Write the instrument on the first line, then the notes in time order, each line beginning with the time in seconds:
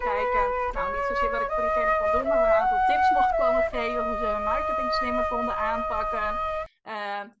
flute
0.00 B4
0.74 C#5
1.48 D#5
2.24 E5
2.59 F#5
3.32 E5
3.71 D#5